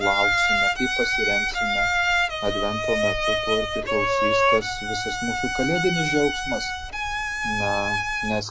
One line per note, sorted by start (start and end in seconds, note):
0.00 0.75 F5
0.75 1.52 F#5
1.53 2.29 F5
2.29 3.83 D#5
3.86 4.61 C#5
4.61 6.92 F#5
6.92 8.42 G#5